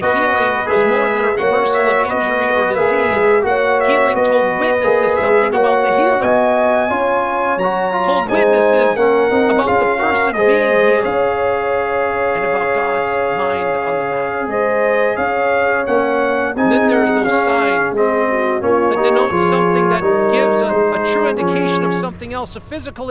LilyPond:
<<
  \new Staff \with { instrumentName = "trumpet" } { \time 4/4 \tempo 4 = 87 dis''4 e''4 fis''8 e''8 dis''4 | e''4 fis''8 e''8 dis''4. e''8 | fis''4 gis''2 ais''4 | gis''4 fis''4 f''4 dis''4 |
f''1~ | f''4 dis''4 f''4 fis''4 | gis''8 fis''8 f''4 dis''4 cis''4~ | cis''2 c''4 cis''4 | }
  \new Staff \with { instrumentName = "horn" } { \time 4/4 b'2 cis''4 b'4~ | b'4 cis''4 b'2 | cis''4 dis''4 cis''2 | c''4 ais'4 gis'8 ais'8 c''4 |
cis''1~ | cis''4 c''4 cis''2 | gis'2~ gis'8 fis'8 f'8 g'8 | gis'4 ais'4 gis'2 | }
  \new Staff \with { instrumentName = "trombone" } { \time 4/4 fis'4 gis'4 fis'2 | gis'4 fis'2 gis'4 | fis'2 f'4 fis'8 f'8 | dis'4 cis'8 dis'8 f'8 fis'8 gis'4~ |
gis'1~ | gis'2. cis'4 | dis'4 cis'4 c'4 cis'8 dis'8 | f'4 dis'2 cis'4 | }
  \new Staff \with { instrumentName = "tuba" } { \time 4/4 b4 gis4 ais4 b4 | ais8 gis8 ais4 b4 ais8 gis8 | ais4 b4 cis'4 fis4 | gis4 ais8 c'8 cis'4 gis4 |
cis'1~ | cis'4 gis4 cis'4 ais4 | c'4 cis'4 gis4 ais4 | f4 g4 gis4 f4 | }
>>